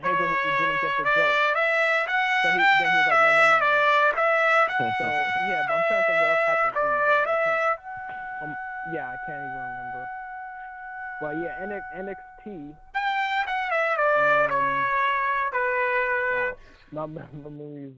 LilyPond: \new Staff \with { instrumentName = "trumpet" } { \time 4/4 \tempo 4 = 116 cis''2 d''4 e''4 | fis''4 g''8 fis''8 e''4 d''4 | e''4 fis''2 e''4~ | e''4 d''4 e''4 fis''4~ |
fis''1~ | fis''1~ | fis''4 g''4 fis''8 e''8 d''4 | cis''2 b'2 | }